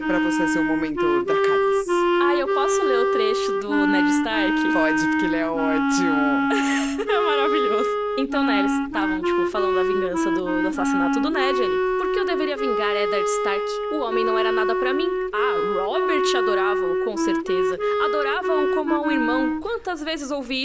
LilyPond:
\new Staff \with { instrumentName = "clarinet" } { \time 4/4 \tempo 4 = 98 dis'4. f'8 g'4 f'4 | g'2 d'4 dis'4~ | dis'4 cis'2~ cis'8 gis'8~ | gis'4. cis'4 dis'8 f'8 fis'8~ |
fis'8 e'8 dis'8 cis'4 fis'4.~ | fis'8 gis'2~ gis'8 fis'4~ | fis'4 gis'4 fis'2 | e'8 fis'8 gis'4 fis'8. e'16 dis'4 | }